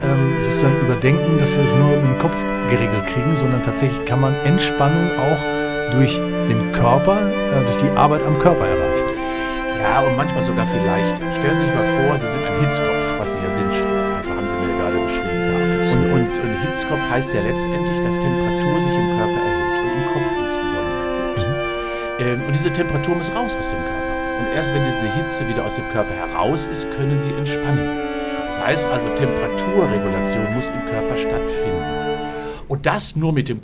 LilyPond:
<<
  \new Staff \with { instrumentName = "violin" } { \time 4/4 \tempo 4 = 59 b'4 d''4 e''2 | fis''2 d''2 | c''4 g''4 a''4 g''4 | f''4 e''4 f''2 |
g''4 a''2.~ | a''4 g''2.~ | g''2. fis''4~ | fis''4 e''2 fis''4 | }
  \new Staff \with { instrumentName = "violin" } { \time 4/4 g'4 a'4 b'4 a'4~ | a'2. b'4 | g'4 c''4. b'8 c''4 | d''4 g'4 f'4 a'4 |
c''1 | d''2 c''2~ | c''2 a'2 | b'2 a'2 | }
  \new Staff \with { instrumentName = "viola" } { \time 4/4 e'4 d'2 cis'4 | d'1 | e'2 c'8 d'8 e'4 | a4 ais4 c'4 f'4~ |
f'8 e'8 f'2.~ | f'2 e'2~ | e'2. d'4~ | d'2 cis'4 a4 | }
  \new Staff \with { instrumentName = "cello" } { \time 4/4 e4 fis4 g4 a4 | d2 f4 g4 | c4 c'4 f4 e4 | d4 g4 a4 f4 |
c'4 f2 f'8 e'8 | d'8 c'8 ais4 c'2~ | c'2 cis'4 d'8 cis'8 | b8 a8 g4 a4 d4 | }
>>